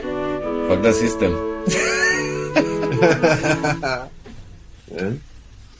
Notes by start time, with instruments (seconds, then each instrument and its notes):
0.00 tuba B3, viola D4, clarinet F#4, flute D5
0.41 tuba G#3, viola B3, clarinet E4
0.84 viola A3, tuba A3, flute C#5
1.67 tuba F#3, clarinet F#4
2.10 tuba D3, flute B4
2.52 tuba E3, viola G#3, clarinet E4
2.94 tuba F#3, viola A3, flute A4
3.14 viola B3, clarinet D#4
3.37 tuba E3, viola C#4, clarinet E4